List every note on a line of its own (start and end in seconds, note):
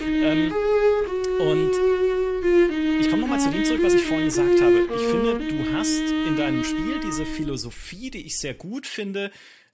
0.00 0.50 D#4
0.50 1.05 G#4
1.07 2.42 F#4
2.42 2.69 F4
2.69 3.24 D#4
3.27 3.52 C#4
3.52 3.78 D#4
3.78 4.04 F4
4.04 4.31 D#4
4.34 4.88 F4
4.88 5.39 A#3
5.39 7.57 D#4